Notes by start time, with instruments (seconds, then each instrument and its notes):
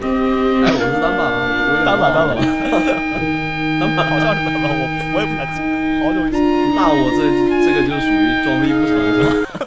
0.00 viola C4 G4, tuba C4, oboe D#5
0.75 tuba A#3, viola D4 A#4, oboe F5
2.34 tuba D#4, viola D#4, oboe G5
3.18 tuba D#3
5.54 tuba D#4
6.31 tuba D4, viola F4, oboe A#5
6.71 viola D#4
7.10 viola F4
7.50 oboe G#5
7.89 tuba D#4, viola D#4, oboe G5
8.67 viola G#4, oboe F5